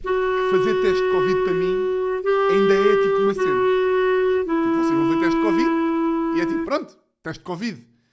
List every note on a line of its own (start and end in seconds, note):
0.04 2.23 F#4
2.23 3.34 G4
3.35 4.45 F#4
4.45 6.67 E4